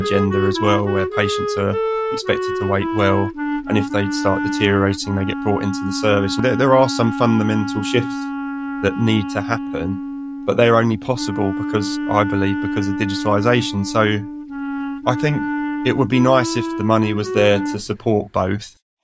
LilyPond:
\new Staff \with { instrumentName = "clarinet" } { \time 4/4 \tempo 4 = 108 gis'8 fis'8 e'8 fis'8 gis'4 a'4 | fis'4 e'4 d'8 cis'8 d'4~ | d'4 cis'2.~ | cis'1~ |
cis'1 | d'1~ | d'2 cis'4 d'4~ | d'4 e'2 fis'8 d'8 | }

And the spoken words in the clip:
agenda as well, where patients are expected to wait well. And if they start deteriorating, they get brought into the service. There, there are some fundamental shifts that need to happen, but they're only possible because I believe because of digitalization. So I think it would be nice if the money was there to support both,